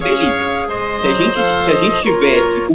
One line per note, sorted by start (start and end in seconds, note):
0.00 0.66 C#4
0.00 1.34 G#4
0.00 0.67 C#5
0.00 0.69 F5
0.68 1.01 G#3
0.68 2.03 C5
0.68 1.35 D#5
1.01 1.35 F#3
1.35 2.03 F3
1.35 2.02 A4
1.35 1.69 F5
1.69 2.02 D#5
2.02 2.69 A#3
2.02 2.69 F4
2.02 2.69 A#4
2.02 2.69 C#5